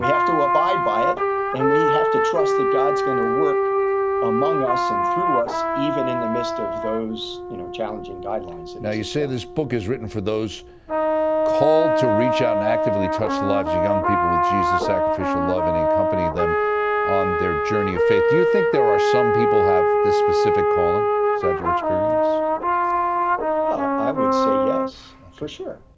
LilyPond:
\new Staff \with { instrumentName = "trombone" } { \time 4/4 \tempo 4 = 77 f'4. g'8 a'4 g'4~ | g'2 f'4 e'4~ | e'4 f'2.~ | f'2 dis'2~ |
dis'4 cis'8 dis'8 f'4 dis'8 cis'8 | dis'4 gis'2 ais'4 | gis'2.~ gis'8 g'16 f'16 | dis'4 f'4 dis'8 cis'8 c'4 | }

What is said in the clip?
we have to abide by it and we have to trust that God's going to work among us and through us even in the midst of those you know challenging guidelines Now, you say this book is written for those called to reach out and actively touch the lives of young people with Jesus' sacrificial love and accompany them on their journey of faith. Do you think there are some people have this specific calling? Is that your experience? Uh, I would say yes, for sure.